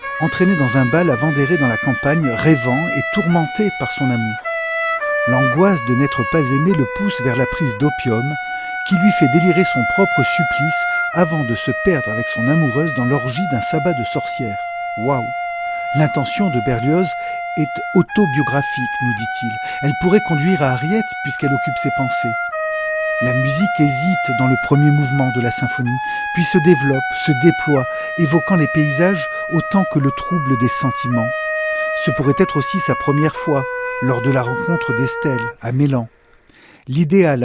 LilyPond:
\new Staff \with { instrumentName = "trumpet" } { \time 4/4 \tempo 4 = 54 cis''4 d''4 e''4 fis''4 | e''8 d''8 cis''4 b'4 fis''4 | f''2 dis''2 | f''1~ |
f''16 gis''4 fis''2 f''8.~ | f''16 dis''4 f''4 fis''4 gis''8.~ | gis''16 fis''8. dis''2 cis''4 | dis''4 cis''4 b'4 ais'4 | }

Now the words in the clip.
entraîné dans un bal avant d'errer dans la campagne, rêvant et tourmenté par son amour. L'angoisse de n'être pas aimé le pousse vers la prise d'opium, qui lui fait délirer son propre supplice avant de se perdre avec son amoureuse dans l'orgie d'un sabbat de sorcières. Waouh L'intention de Berlioz est autobiographique, nous dit-il. Elle pourrait conduire à Harriet puisqu'elle occupe ses pensées. La musique hésite dans le premier mouvement de la symphonie, puis se développe, se déploie, évoquant les paysages autant que le trouble des sentiments. Ce pourrait être aussi sa première fois, lors de la rencontre d'Estelle à Mélan. L'idéal